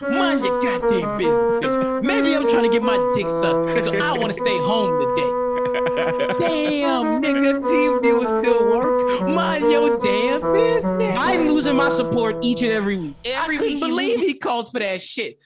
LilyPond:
\new Staff \with { instrumentName = "bassoon" } { \time 4/4 \tempo 4 = 150 cis'4 b4 ais8 gis8 ais4 | c'4 cis'4 ais4 b4 | e2. b4~ | b1~ |
b4 e'8 dis'8 cis'4 b4 | ais8 a8 ais4 b4 fis4 | ais4 b4 e4 fis4 | b,4 e2. | }